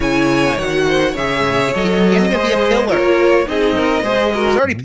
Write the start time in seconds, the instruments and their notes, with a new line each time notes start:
0.00 cello C#3, viola E4, violin C#5 G#5
0.56 cello D#3, viola F#4, violin F#5
0.87 violin C5
1.11 cello C#3, violin C#5 E5
1.18 viola G#4
1.73 cello F#3, viola A4, violin D#5
2.29 cello G#3, viola G#4, violin C5
2.87 cello A#3, viola F4, violin A#4 C#5
3.45 cello C4, viola D#4, violin G#4 D#5
3.75 violin A#4
4.02 cello G#3, viola G#4, violin C5
4.34 viola F#4, violin A#4